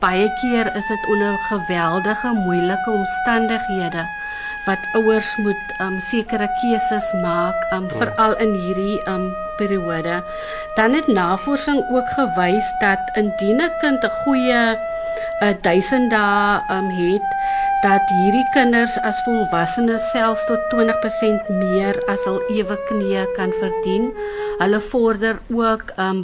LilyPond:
\new Staff \with { instrumentName = "flute" } { \time 4/4 \tempo 4 = 77 fis''4 a''4 gis''4 fis''4~ | fis''4 gis''2. | fis''4 e''4 dis''2~ | dis''2. fis''4~ |
fis''4 e''2. | gis''2 g''2 | fis''4. e''8 dis''4 e''8 dis''8 | b'4 cis''8 b'8 a'4 gis'4 | }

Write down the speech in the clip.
baie keer is dit onder geweldige moeilike omstandighede wat ouers moet um, sekere keuses maak um, veral in hierdie um, periode. Dan het navorsing ook gewys dat indien 'n kind 'n goeie 'n 1000 dae um, het dat hierdie kinders as volwassenes selfs tot 20% meer as hul ewe knie kan verdien. Hulle vorder ook um,